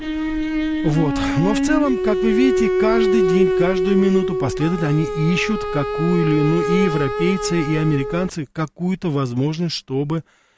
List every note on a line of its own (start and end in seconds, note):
0.00 0.92 D#4
0.93 1.84 C#4
1.84 4.59 F#4
4.59 8.29 G#4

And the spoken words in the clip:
Вот. Но в целом, как вы видите, каждый день, каждую минуту последовательно они ищут какую или иную, и европейцы, и американцы, какую-то возможность, чтобы